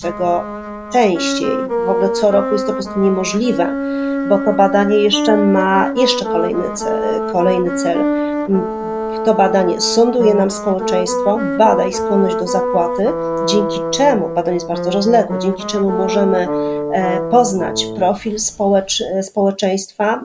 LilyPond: \new Staff \with { instrumentName = "bassoon" } { \time 4/4 \tempo 4 = 106 gis2 cis'8 c'8 ais4 | c'4 gis4 cis'2~ | cis'4 d'4 cis'8 b8 a8 gis8 | a4 b8 cis'8 d'4 a4~ |
a2 fis8 gis8 a8 b8 | cis'8 b8 a4 b4 e4~ | e2 f4 fis8 gis8 | a4 d4 e4 a,4 | }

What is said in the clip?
tego częściej. W ogóle co roku jest to po prostu niemożliwe, bo to badanie jeszcze ma jeszcze kolejny cel. Kolejny cel. To badanie sąduje nam społeczeństwo, bada ich skłonność do zapłaty, dzięki czemu, badanie jest bardzo rozległe, dzięki czemu możemy poznać profil społecz, społeczeństwa,